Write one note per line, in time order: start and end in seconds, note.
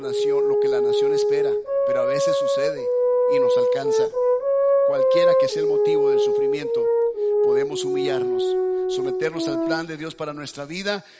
0.00 1.64 G#4
1.64 2.74 C#5
2.75 3.81 B4
3.81 4.09 A4
4.12 4.39 B4
4.39 4.94 C#5
4.94 5.49 C5
5.49 6.59 G#4
6.61 7.14 A#4
7.14 7.68 G#4
7.68 9.31 F#4
9.31 9.86 E4